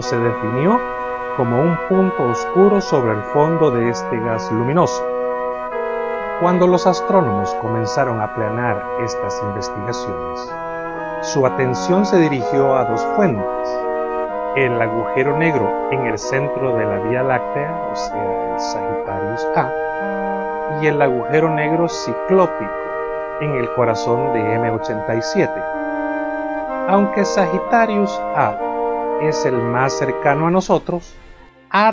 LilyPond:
<<
  \new Staff \with { instrumentName = "flute" } { \time 4/4 \tempo 4 = 63 dis''4. e''8 fis''4 dis''4 | cis''4 dis''4 e''4 fis''4 | dis''2. gis''4 | fis''4 f''4 dis''4 f''4~ |
f''4 dis''4 f''2 | g''2 f''4 dis''4~ | dis''4 f''4 g''2~ | g''4 f''4. dis''4. | }
  \new Staff \with { instrumentName = "saxophone" } { \time 4/4 b'2 cis''4 b'4 | ais'4 b'2 cis''4 | b'1 | ais'4 gis'4 fis'4 b'4 |
ais'8 gis'8 fis'4 b'4 ais'4~ | ais'1~ | ais'1 | c''2 ais'2 | }
  \new Staff \with { instrumentName = "trombone" } { \time 4/4 fis'1~ | fis'2 gis'4 fis'4~ | fis'2. e'8 dis'8 | cis'4 b8 cis'8 dis'2 |
d'4 dis'2 d'4 | dis'2~ dis'8 d'8 g'4~ | g'4 d'4 dis'2~ | dis'2 d'4 g'4 | }
  \new Staff \with { instrumentName = "bassoon" } { \time 4/4 b,4 b4 ais4 b4 | fis4 b4 ais8 gis8 ais4 | b2 b,4 e4 | fis4 gis8 ais8 b8 ais8 gis4 |
ais4 b8 ais8 gis4 ais4 | dis4 g8 gis8 ais4 dis4~ | dis4 ais4 dis'4 d'4 | c'8 ais8 gis4 ais4 dis4 | }
>>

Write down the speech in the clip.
se definió como un punto oscuro sobre el fondo de este gas luminoso. Cuando los astrónomos comenzaron a planear estas investigaciones, su atención se dirigió a dos fuentes, el agujero negro en el centro de la Vía Láctea, o sea, el Sagittarius A, y el agujero negro ciclópico en el corazón de M87. Aunque Sagittarius A es el más cercano a nosotros, ha